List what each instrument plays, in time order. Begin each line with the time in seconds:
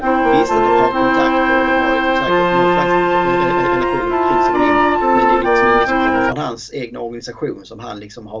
0.00 bassoon C4, clarinet E4, oboe C5, flute G5
0.23 bassoon A#3
0.46 bassoon A3, clarinet F4, flute A5
0.67 bassoon A#3
0.90 bassoon C4, clarinet E4, flute G5
2.25 bassoon F3, clarinet F4, flute A5
3.62 bassoon F4
3.80 flute A#5
4.08 bassoon E4, flute A5
4.52 bassoon D4, oboe D5, flute A#5
4.93 flute A5
5.00 bassoon C4, oboe A4
5.42 bassoon A#3, oboe D5, flute G5
5.85 bassoon C4, clarinet E4, oboe C5
6.12 oboe A#4